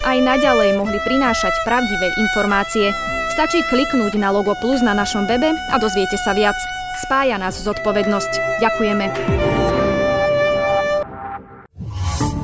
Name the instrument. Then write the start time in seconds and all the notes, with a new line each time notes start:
violin
0.00 D5
0.85 E5
1.66 F#5
2.48 E5
4.16 F#5
7.72 E5
9.37 D5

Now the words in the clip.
aj naďalej mohli prinášať pravdivé informácie. Stačí kliknúť na logo plus na našom webe a dozviete sa viac. Spája nás zodpovednosť. Ďakujeme.